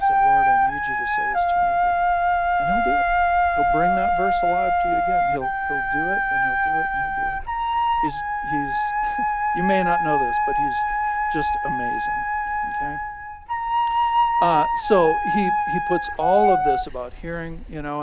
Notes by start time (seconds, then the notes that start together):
0.00 G5
0.67 G#5
1.34 F5
5.40 G5
7.46 A#5
8.07 G#5
13.47 A#5
14.81 G#5
16.19 F#5